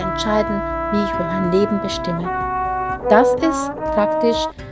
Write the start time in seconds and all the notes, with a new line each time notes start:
0.00 E4
2.24 F#4
3.02 B3
3.39 C#4
3.77 D#4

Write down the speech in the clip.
entscheiden, wie ich über mein Leben bestimme. Das ist praktisch